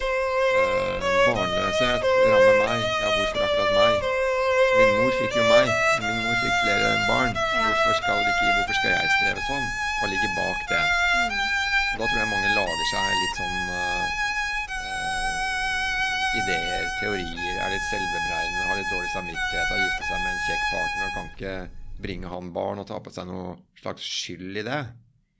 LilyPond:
\new Staff \with { instrumentName = "violin" } { \time 4/4 \tempo 4 = 90 c''4. cis''8 dis''4 c''4 | dis''4 d''4 c''2 | d''8 e''8 f''2 e''4 | f''4 g''4 gis''2 |
f''4 g''4 gis''4 ais''4 | gis''2 fis''2~ | fis''2 gis''2~ | gis''4 fis''4 gis''2 | }